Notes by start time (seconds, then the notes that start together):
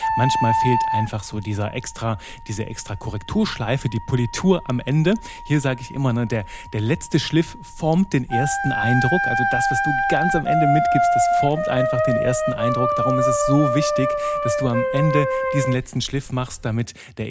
0.00 A5
1.06 A#5
8.29 G5
10.44 F5
11.52 D#5
12.57 D5
14.71 C5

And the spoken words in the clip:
Manchmal fehlt einfach so dieser extra, diese extra Korrekturschleife, die Politur am Ende. Hier sage ich immer, ne, der, der letzte Schliff formt den ersten Eindruck. Also das, was du ganz am Ende mitgibst, das formt einfach den ersten Eindruck. Darum ist es so wichtig, dass du am Ende diesen letzten Schliff machst, damit der